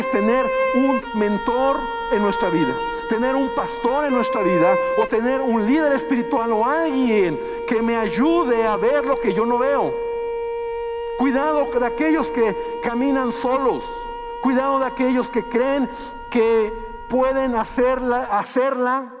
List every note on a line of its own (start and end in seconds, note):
0.00 1.02 C5
1.02 4.07 A#4
4.07 5.08 C5
5.11 18.31 A#4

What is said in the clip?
es tener un mentor en nuestra vida, tener un pastor en nuestra vida o tener un líder espiritual o alguien que me ayude a ver lo que yo no veo. Cuidado de aquellos que caminan solos. Cuidado de aquellos que creen que pueden hacerla, hacerla